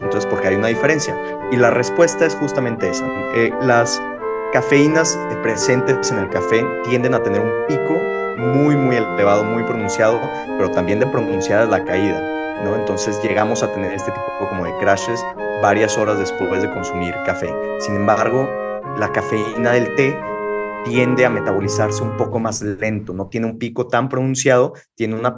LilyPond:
<<
  \new Staff \with { instrumentName = "trumpet" } { \time 4/4 \tempo 4 = 86 d''2 b'2 | e''4 d''4 c''2 | ais'4 c''4 d''4 e''4 | f''2~ f''8 g''8 gis''4~ |
gis''4 g''4 gis''2~ | gis''4 ais''4 gis''4 fis''4 | f''4 dis''2 cis''4 | dis''4 c''4 ais'4 gis'4 | }
  \new Staff \with { instrumentName = "horn" } { \time 4/4 g'4 a'4 g'2~ | g'2 a'2 | g'4 f'2 g'4 | f'4 a'4 ais'4 gis'4 |
ais'2 c''2 | cis''2 c''4 ais'4 | gis'8 cis''4. c''4 gis'4 | ais'4 gis'4. g'8 gis'4 | }
  \new Staff \with { instrumentName = "trombone" } { \time 4/4 b4 a8 d'2~ d'8 | c'4 d'4 e'4 d'4~ | d'4 c'4 ais2 | c'2 d'4 dis'4 |
ais4 dis'2. | f'4 fis'8 f'8 dis'4 cis'8 dis'8 | f'8 cis'8 dis'8 f'8 fis'4 f'4 | dis'2 cis'4 c'4 | }
  \new Staff \with { instrumentName = "tuba" } { \time 4/4 g4 fis4 g2 | c'4 b4 a4 f4 | g4 a4 ais4 g4 | a4 f4 ais4 c'4 |
d'4 dis'4 gis2 | cis'4 fis4 gis4 ais8 c'8 | cis'4 gis2 cis4 | g4 gis4 dis4 gis,4 | }
>>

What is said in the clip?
Entonces, porque hay una diferencia. Y la respuesta es justamente esa. Eh, las cafeínas eh, presentes en el café tienden a tener un pico muy, muy elevado, muy pronunciado, pero también de pronunciada la caída, ¿no? Entonces llegamos a tener este tipo como de crashes varias horas después de consumir café. Sin embargo, la cafeína del té tiende a metabolizarse un poco más lento, no tiene un pico tan pronunciado, tiene una